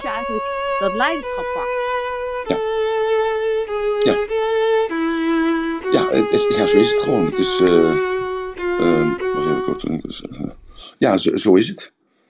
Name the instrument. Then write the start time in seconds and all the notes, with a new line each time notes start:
violin
0.00 C#5
1.22 B4
2.44 A4
3.66 G#4
4.28 A4
4.89 E4
5.83 F#4
6.12 G#4
7.32 F#4
8.57 F4
9.20 F#4